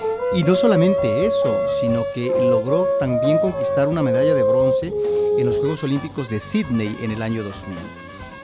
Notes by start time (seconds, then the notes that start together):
0.00 A4
0.18 B4
0.41 C#5
2.21 C5
2.64 C#5
3.06 D#5
3.51 C#5
3.97 C5
4.88 G#4